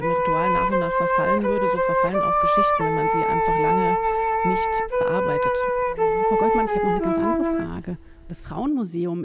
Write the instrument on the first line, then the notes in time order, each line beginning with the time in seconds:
flute
0.00 B4
0.70 C5
1.42 B4
1.75 C5
2.13 D5
2.79 A4
4.90 B4
5.97 A4
6.66 G#4
7.00 E4